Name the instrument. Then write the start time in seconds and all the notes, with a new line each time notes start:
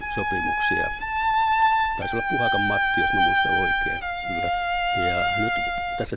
violin
0.00 G#5
1.00 A5
2.01 G5
4.01 F5